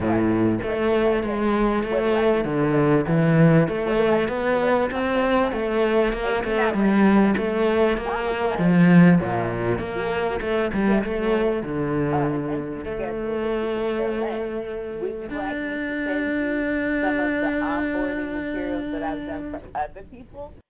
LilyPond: \new Staff \with { instrumentName = "cello" } { \time 4/4 \tempo 4 = 98 a,4 a4 gis4 a4 | d4 e4 a4 b4 | c'4 a4 ais8 a8 g4 | a4 ais4 f4 ais,4 |
ais4 a8 g8 a4 d4~ | d4 a2.~ | a4 d'2.~ | d'1 | }